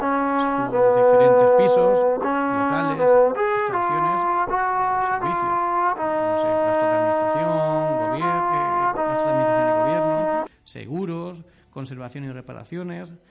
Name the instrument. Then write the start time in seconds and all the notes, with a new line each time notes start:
trombone
0.00 C#4
0.70 B3
2.23 C#4
2.97 B3
3.35 G#4
3.72 F4
4.49 F#4
5.21 F4
5.97 D#4
8.20 F4
8.96 D#4